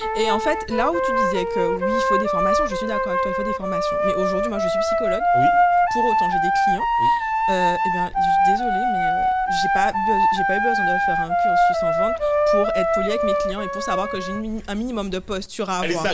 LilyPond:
\new Staff \with { instrumentName = "flute" } { \time 4/4 \tempo 4 = 133 a'4. b'8 c''4 ais'4 | c''4 d''4 c''2 | d''2 e''4. f''8~ | f''4 a''4 g''4 ais''4 |
a''2 g''4 fis''4~ | fis''4 g''4 a''4 g''4~ | g''4 f''4 e''4 d''4 | e''4 d''4 cis''2 | }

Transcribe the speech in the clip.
Et en fait, là où tu disais que oui, il faut des formations, je suis d'accord avec toi, il faut des formations. Mais aujourd'hui, moi, je suis psychologue. Oui. Pour autant, j'ai des clients. Oui. Euh, eh bien, je suis désolée, mais euh, j'ai pas, j'ai pas eu besoin de faire un cursus en vente pour être poli avec mes clients et pour savoir que j'ai un minimum de posture à Allez, avoir.